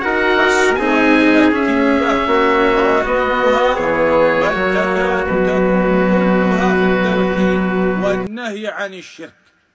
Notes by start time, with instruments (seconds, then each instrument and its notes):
0.00 bassoon D#4, cello F#4, trumpet A#4, oboe F#5
0.75 bassoon C4, cello D#4, trumpet G#4, oboe G#5
1.52 cello C#4, bassoon C#4, oboe E5
2.26 bassoon A#3, trumpet F#4
3.03 cello B3, bassoon B3, oboe D#5
3.75 bassoon E3, trumpet G#4, oboe C#5
4.50 bassoon F#3, cello A#3, trumpet F#4
5.25 bassoon B2, cello F#3, oboe B4